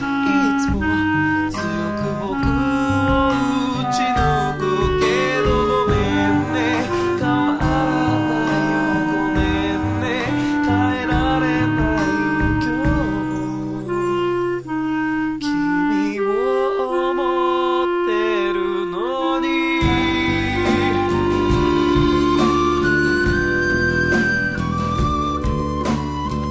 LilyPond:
\new Staff \with { instrumentName = "clarinet" } { \time 4/4 \tempo 4 = 79 cis'4 dis'4 gis4 cis'4~ | cis'4 b4 fis'4 gis'4 | d'8 dis'8 f'8 d'8 dis'2~ | dis'4. d'4 dis'4.~ |
dis'2~ dis'16 f'4 dis'8.~ | dis'16 d'4 g'4 f'4.~ f'16~ | f'4~ f'16 e'4.~ e'16 f'4~ | f'1 | }